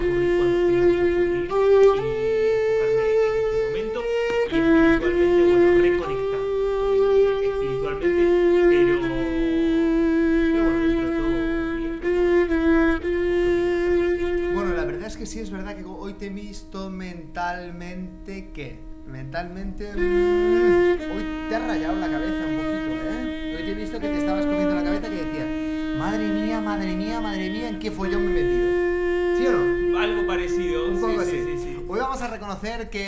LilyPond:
\new Staff \with { instrumentName = "viola" } { \time 4/4 \tempo 4 = 60 f'4. g'8 a'2 | ais'8 e'8 f'4 g'2 | f'4 e'2. | f'8 e'8 f'2 dis'4~ |
dis'1 | f'4 dis'2. | d'4 dis'2. | f'1 | }